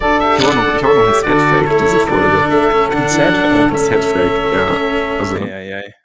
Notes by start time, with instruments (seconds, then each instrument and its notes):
0.00 tuba D4, cello F#4, saxophone A4, oboe D5
0.19 cello G4, oboe E5
0.39 cello A4, saxophone D5, oboe F#5
0.82 tuba A3, saxophone C#5, oboe E5
1.05 cello G4
1.22 tuba D3, cello F#4, saxophone A4, oboe D5
1.65 tuba A3, cello E4, oboe C#5
2.07 tuba F#3, cello D4, oboe D5
2.26 tuba D3
2.50 tuba A3, oboe E5
2.71 cello C#4
2.89 tuba D3, cello D4, oboe F#5
3.10 tuba E3
3.30 tuba F#3
3.52 tuba D3
3.69 tuba A3, cello C#4, oboe E5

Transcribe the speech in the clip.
Ich habe auch noch, ich auch noch einen Sad Fact, diese Folge. Ein Sad Fact. Oh, Ein Sad Fact, ja. Also, Ja, ja, ja.